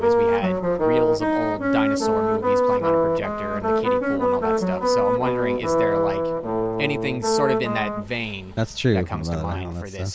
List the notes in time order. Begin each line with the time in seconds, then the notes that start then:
0.00 A#3
0.41 F#3
0.61 F3
0.78 D#3
1.19 D#4
1.59 C#4
1.99 A3
2.41 B3
2.80 E3
3.21 G#3
3.62 A3
3.83 B3
4.00 C#4
4.19 B3
4.41 A3
4.60 F#3
4.79 B3
5.20 B2
5.62 E3
6.42 A2
7.21 A3
7.63 G#3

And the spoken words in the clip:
is we had reels of old dinosaur movies playing on a projector and the kiddie pool and all that stuff. So I'm wondering, is there like anything sort of in that vein That's true. that comes to mind for this?